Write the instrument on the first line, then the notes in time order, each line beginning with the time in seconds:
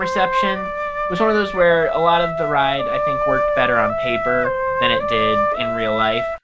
flute
0.00 C5
0.54 D5
1.67 E5
2.78 D5
3.89 E5
4.44 C5
4.99 D5
5.53 E5